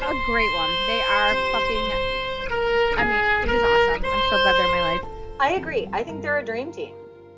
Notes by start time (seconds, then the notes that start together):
0.00 C5
2.50 A#4
2.97 G#4
3.47 A#4
4.02 C5